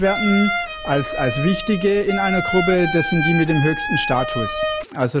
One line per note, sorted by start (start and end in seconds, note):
0.03 0.66 F5
0.66 2.04 D#5
2.08 2.77 F5
2.77 3.46 G5
3.46 4.14 G#5
4.14 4.83 D#5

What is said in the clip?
werden, als, als wichtige in einer Gruppe, das sind die mit dem höchsten Status. Also